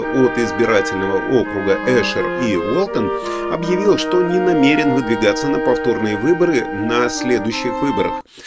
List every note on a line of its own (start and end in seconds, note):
0.00 1.43 D#3
0.00 2.11 D#4
0.00 1.43 G4
0.00 1.42 A#4
1.43 1.81 G#3
1.43 2.49 G#4
1.43 2.85 C5
1.81 2.15 G3
2.15 2.84 F3
2.15 2.49 F4
2.49 2.85 G#4
2.49 2.85 C5
2.84 3.20 A#3
2.84 3.21 G4
2.84 7.49 A#4
2.84 3.57 D5
3.21 3.57 G#3
3.21 3.57 F4
3.58 3.94 G3
3.58 4.65 D#4
3.58 4.27 D#5
3.94 4.29 D#3
4.27 4.99 A#3
4.27 4.99 F5
4.65 4.98 D4
4.98 6.78 D#3
4.98 8.20 D#4
4.98 7.49 G5
6.79 7.14 D#4
7.14 7.50 D4
7.49 8.21 C4
7.49 8.21 C5
7.49 8.21 A5